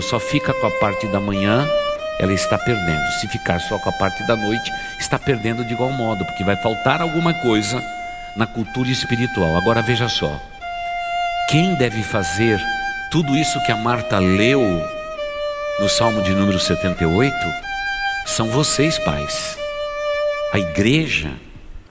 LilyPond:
\new Staff \with { instrumentName = "violin" } { \time 4/4 \tempo 4 = 92 c''2 d''4 dis''4 | f''4 g''2. | f''1~ | f''4~ f''16 g''2~ g''8.~ |
g''16 f''2 g''4.~ g''16~ | g''16 f''4 dis''2 d''8.~ | d''4. dis''8 f''4 g''4 | dis''2 d''2 | }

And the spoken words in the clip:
só fica com a parte da manhã, ela está perdendo. Se ficar só com a parte da noite, está perdendo de igual modo, porque vai faltar alguma coisa na cultura espiritual. Agora veja só, quem deve fazer tudo isso que a Marta leu no Salmo de número 78 são vocês, pais. A igreja,